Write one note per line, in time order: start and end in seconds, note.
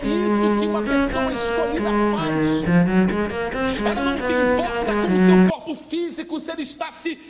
0.03 0.86 G#3
0.86 1.08 C#4
1.12 1.32 C4
1.32 1.76 A#3
1.78 2.18 G#3
2.18 2.62 D#3
2.66 2.86 F3
2.86 3.08 F#3
3.10 3.30 G#3
3.30 3.52 A#3
3.53 3.75 C4
3.77 3.96 G#3
3.96 4.18 C#4
4.20 4.64 B3
4.65 4.85 A#3
4.85 5.07 G#3
5.07 5.50 F#3